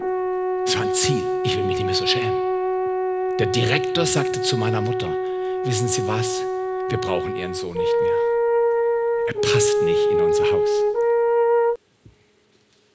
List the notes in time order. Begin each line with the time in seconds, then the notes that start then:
0.00 F#4
7.74 A#4
9.35 G#4
10.94 A#4